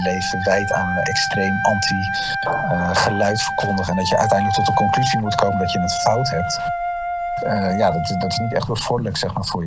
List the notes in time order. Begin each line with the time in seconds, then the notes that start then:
0.00 G5
3.89 A5
4.20 G5
5.24 F5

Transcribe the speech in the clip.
leven wijdt aan een extreem anti-geluid verkondigen. En dat je uiteindelijk tot de conclusie moet komen dat je het fout hebt. Ja, dat, dat is niet echt bevorderlijk zeg maar, voor,